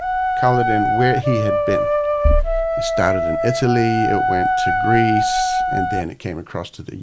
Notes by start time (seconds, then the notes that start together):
0.00 F#5
1.22 D5
2.43 E5
3.62 F#5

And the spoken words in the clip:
colored in where he had been. It started in Italy, it went to Greece, and then it came across to the